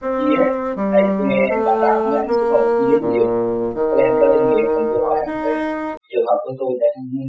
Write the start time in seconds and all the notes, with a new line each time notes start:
0.01 C4
0.76 G3
1.49 A3
2.27 A#3
3.00 A#2
3.74 D#3
5.25 D#4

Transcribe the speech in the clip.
chia tại tôi nghe bạn đạo nói anh sẽ còn chia nhiều. Cho nên có kinh nghiệm thì tôi hỏi anh về trường hợp của tôi để